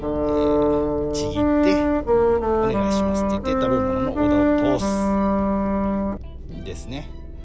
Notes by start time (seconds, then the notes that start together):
0.00 D3
1.33 D4
2.06 A#3
2.39 A3
2.71 G3
3.42 C4
4.14 D4
4.79 G3